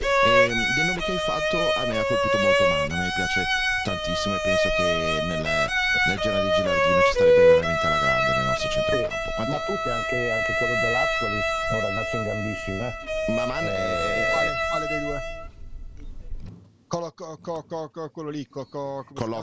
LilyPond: \new Staff \with { instrumentName = "violin" } { \time 4/4 \tempo 4 = 124 cis''4 fis''4 dis''2 | cis''2 fis''2 | dis''2.~ dis''16 e''8 fis''16~ | fis''8. dis''4 cis''4 b'4 e''16~ |
e''4.~ e''16 dis''4 e''4~ e''16~ | e''1~ | e''2. dis''4 | e''1 | }